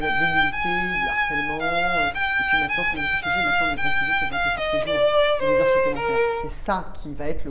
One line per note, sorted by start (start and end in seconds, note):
0.00 0.52 G5
0.52 1.59 G#5
1.59 2.13 F5
2.14 2.68 G5
2.68 2.95 G#5
2.96 3.22 G5
3.22 3.76 F5
3.77 4.31 G5
4.32 4.57 F5
4.57 4.84 D#5
4.86 5.39 D5
5.39 5.93 C5
5.95 6.49 A#4